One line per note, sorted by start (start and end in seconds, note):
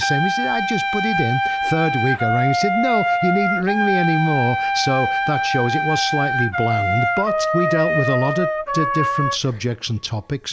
0.00 2.17 G5
2.19 3.63 F5
3.66 6.52 G5
6.52 7.24 F5
7.25 8.66 D#5
8.66 9.38 C#5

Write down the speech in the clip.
same. He said, I just put it in. Third week I rang. He said, no, you needn't ring me anymore. So that shows it was slightly bland, but we dealt with a lot of different subjects and topics.